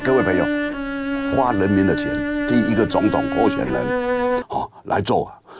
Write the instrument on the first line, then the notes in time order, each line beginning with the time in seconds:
cello
0.00 D4
0.72 C#4
1.47 D4
2.89 C#4
3.69 B3